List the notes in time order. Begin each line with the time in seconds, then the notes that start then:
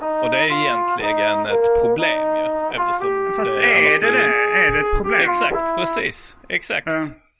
0.00 D#4
0.49 F4
1.02 D#4
1.48 A#3
1.98 D#4
2.77 F4
3.00 G4
4.02 G#4
5.03 G4
5.26 F4
5.53 E4